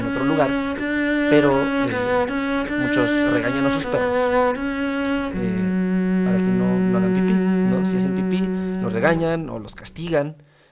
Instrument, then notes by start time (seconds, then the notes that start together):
cello
0.00 C#4
0.78 D4
1.52 C#4
1.91 B3
2.28 C#4
2.68 D4
3.42 C#4
3.83 B3
4.55 C#4
5.33 F#3